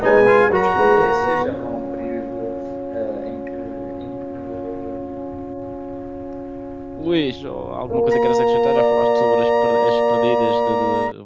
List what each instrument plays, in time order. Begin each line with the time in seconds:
0.00 tuba G#3, trombone D#4, horn B4, trumpet G#5
0.26 trombone F4
0.50 tuba F#3, trombone F#4, horn A#4, trumpet A#5
0.77 tuba G#3, horn B4
0.99 tuba A#3, horn C#5
1.23 tuba B3
1.47 tuba C#4, trombone F4, trumpet G#5
7.89 tuba A#3
8.10 trumpet A#5
8.73 horn D5